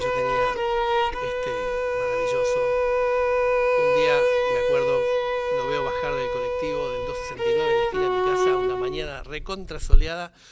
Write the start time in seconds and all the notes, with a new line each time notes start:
0.00 B4
0.56 A#4
1.13 B4
7.37 A#4
7.92 F#4